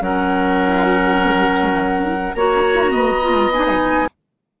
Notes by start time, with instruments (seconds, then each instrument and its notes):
0.00 bassoon F#3, clarinet C#4, oboe A#4, flute F#5
2.34 bassoon A#3, clarinet F#4, oboe C#5, flute A#5
2.91 bassoon B3, oboe D#5
3.21 clarinet F4
3.53 clarinet D#4, flute G#5